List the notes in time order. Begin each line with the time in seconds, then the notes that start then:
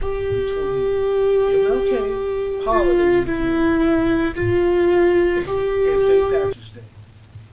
0.01 G4
2.71 F4
3.25 E4
4.35 F4
5.46 G4